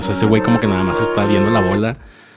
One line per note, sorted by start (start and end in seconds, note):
0.00 0.60 F#3
0.00 0.32 C#4
0.00 0.30 A#4
0.00 0.32 A#4
0.32 0.61 D#4
0.32 0.63 A4
0.32 0.61 C5
0.60 0.90 C#3
0.60 1.80 F4
0.60 1.19 A#4
0.60 1.20 C#5
0.90 1.20 D#3
1.19 1.80 F3
1.19 1.79 A4
1.19 1.80 C5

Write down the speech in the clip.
O sea, ese güey como que nada más está viendo la bola,